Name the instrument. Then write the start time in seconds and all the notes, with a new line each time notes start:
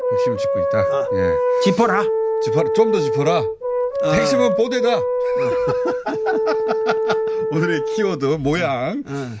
horn
0.00 B4
0.35 C#5
1.06 B4
1.79 A4
3.61 B4
3.90 C#5
4.62 B4
6.09 A4